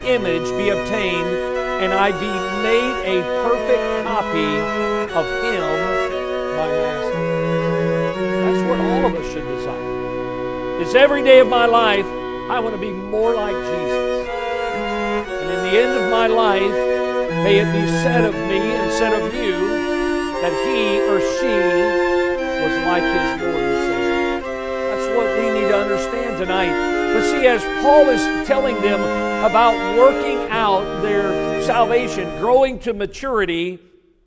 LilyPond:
<<
  \new Staff \with { instrumentName = "violin" } { \time 4/4 \tempo 4 = 59 dis''4. e''8 fis''4 dis''4 | e''4 fis''8 e''8 dis''4 cis''4~ | cis''4 b'2.~ | b'4 dis''4 f''4 fis''4 |
dis''4 gis''4 a''4 ais''4~ | ais''4 a''4 g''4 f''4 | e''2 f''4 g''4 | f''2 dis''2 | }
  \new Staff \with { instrumentName = "violin" } { \time 4/4 b'2 cis''4 b'4~ | b'4 cis''4. b'4. | ais'4 fis'2.~ | fis'4 b'2 cis''4 |
b'2 cis''4 d''4 | c''2~ c''8 ais'8 gis'8 ais'8 | c''2 ais'8 gis'8 g'4 | c''4 ais'8 gis'8 g'2 | }
  \new Staff \with { instrumentName = "viola" } { \time 4/4 fis'1 | gis'4 fis'4. gis'16 a'16 gis'4 | fis'8 e'8 dis'2.~ | dis'4 fis'4 gis'4 fis'4~ |
fis'4 e'2 f'4 | g'4 f'4 e'4 f'4 | g'2 f'4 dis'4~ | dis'4 d'4 ais2 | }
  \new Staff \with { instrumentName = "cello" } { \time 4/4 b,4 b4 ais4 b8 a8 | gis4 ais4 b4 e4 | fis4 b,2.~ | b,4 b4 ais8 gis8 ais4 |
b4 e4 a4 d'4 | e'4 f'4 c'4 cis'4 | c'2 d'4 dis'4 | gis4 ais4 dis2 | }
>>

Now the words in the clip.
image be obtained and I be made a perfect copy of him, my master. That's what all of us should desire. Is every day of my life, I want to be more like Jesus. And in the end of my life, may it be said of me and said of you that he or she was like his Lord and Savior. That's what we need to understand tonight. But see, as Paul is telling them about working out their salvation, growing to maturity,